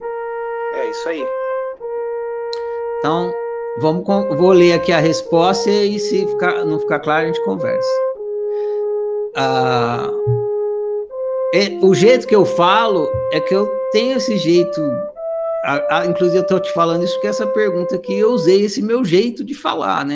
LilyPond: \new Staff \with { instrumentName = "horn" } { \time 4/4 \tempo 4 = 103 ais'2 c''4 ais'4~ | ais'2. c''4~ | c''4 ais'4 gis'2 | ais'4 c''4 gis'2 |
ais'4 gis'2 c''4 | f'4 c''2.~ | c''4 d''4 e''4 d''4~ | d''4 c''2 b'4 | }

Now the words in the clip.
É isso aí. Então, vamos vou ler aqui a resposta e se ficar- não ficar claro, a gente conversa. Ah, é- o jeito que eu falo é que eu tenho esse jeito. a- a- inclusive, eu estou te falando isso porque essa pergunta aqui eu usei esse meu jeito de falar, né?